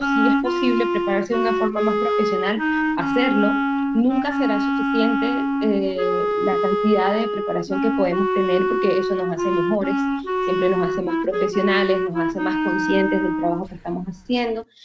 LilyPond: \new Staff \with { instrumentName = "clarinet" } { \time 4/4 \tempo 4 = 141 cis'4 f'2 fis'4 | gis'2 dis'4 cis'4~ | cis'4. c'8 cis'2~ | cis'2 gis'2~ |
gis'2 cis'4 fis'4~ | fis'2 f'4 cis'4 | fis'2 e'8 gis'8 fis'4~ | fis'8 e'8 dis'2. | }